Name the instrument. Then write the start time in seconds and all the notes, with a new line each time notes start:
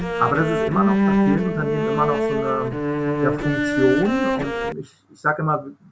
cello
0.00 A#3
0.38 A3
0.72 G3
1.38 A3
2.71 D3
3.41 D4
4.05 C4
4.42 A#3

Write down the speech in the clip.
aber das ist immer noch bei vielen Unternehmen immer noch so eine ja, Funktion und, und ich, ich sage immer,